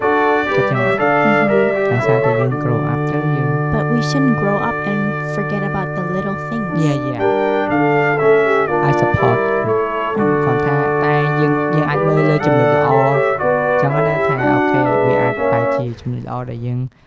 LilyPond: <<
  \new Staff \with { instrumentName = "trumpet" } { \time 4/4 \tempo 4 = 121 d''4. e''8 f''4 e''4~ | e''4 d''2.~ | d''1~ | d''2~ d''8 g''4 f''8~ |
f''8 e''4 d''2 cis''8~ | cis''8 d''2.~ d''8~ | d''8 e''8 fis''4 e''4 d''4 | e''4 fis''4 e''2 | }
  \new Staff \with { instrumentName = "horn" } { \time 4/4 a'4 b'8 cis''8 d''2 | cis''4 a'2.~ | a'1~ | a'2~ a'8 ais'4 a'8~ |
a'4 g'8 f'4 ais'4 a'8~ | a'1 | b'8 cis''8 d''4 cis''4 b'4 | a'8 g'8 fis'4 b'4 cis''4 | }
  \new Staff \with { instrumentName = "trombone" } { \time 4/4 fis'4 g'4 a'4 ais'8 g'8 | e'8 a'16 g'16 fis'2.~ | fis'1~ | fis'2~ fis'8 d'4.~ |
d'8 cis'4 d'4 e'4.~ | e'8 fis'2.~ fis'8 | g'4 a'4. g'8 fis'4 | e'4 d'2 cis'4 | }
  \new Staff \with { instrumentName = "tuba" } { \time 4/4 d'4 g4 d4 g4 | a4 d2.~ | d1~ | d4. d'4 g4 d8~ |
d8 a4 ais4 g4 a8~ | a8 d2~ d8 d'4 | g4 d4 a4 b4 | cis'4 d'4 gis4 ais4 | }
>>